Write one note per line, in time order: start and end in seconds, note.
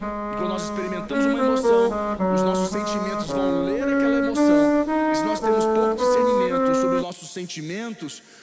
0.00 1.09 G#3
1.09 1.36 C#4
1.36 1.62 C4
1.62 1.89 A#3
1.89 2.16 G#3
2.17 2.70 F#3
2.70 3.24 G#3
3.26 3.78 C#3
3.78 4.32 C#4
4.34 4.86 D4
4.86 5.40 D#4
5.41 5.95 A3
5.97 6.49 B3
6.49 7.03 C4